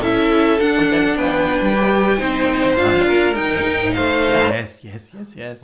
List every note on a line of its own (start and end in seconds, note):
0.00 0.59 C#4
0.00 0.59 E4
0.00 1.17 A4
0.00 0.60 E5
0.59 1.75 D4
0.59 1.15 D4
0.59 1.16 F#5
1.15 1.59 B3
1.15 2.18 B4
1.15 2.75 G5
1.61 2.19 G3
1.75 2.18 G4
2.18 2.77 C4
2.18 2.76 D#4
2.18 3.05 C5
2.75 3.34 D4
2.75 3.35 F4
2.75 3.34 F5
3.05 3.93 A#4
3.34 3.93 D#4
3.34 4.51 D#4
3.34 3.93 G5
3.93 4.51 A3
3.93 4.51 C5
3.93 4.51 F5